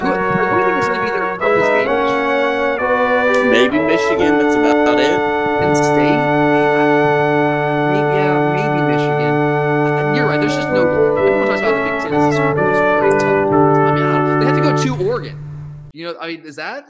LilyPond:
<<
  \new Staff \with { instrumentName = "trumpet" } { \time 4/4 \tempo 4 = 129 cis''2. e''4 | fis''2 d''2 | e''4 fis''2.~ | fis''1~ |
fis''1~ | fis''1 | e''2 fis''8 e''8 d''4 | b'4 a'2. | }
  \new Staff \with { instrumentName = "horn" } { \time 4/4 ais'2. b'4 | cis''2 b'2 | a'1~ | a'1~ |
a'1~ | a'2. b'4~ | b'4 a'2.~ | a'8 g'4. fis'2 | }
  \new Staff \with { instrumentName = "trombone" } { \time 4/4 fis'2. e'8 dis'8 | cis'2 fis'4 g'4 | e'4 d'2.~ | d'1~ |
d'1~ | d'1~ | d'4 cis'4 d'8 cis'8 d'4~ | d'1 | }
  \new Staff \with { instrumentName = "tuba" } { \time 4/4 fis2. gis4 | ais2 b2 | cis'4 d'2. | d1~ |
d1~ | d2 d'8 cis'8 b8 a8 | g4 a4 d4 fis4 | g4 d2. | }
>>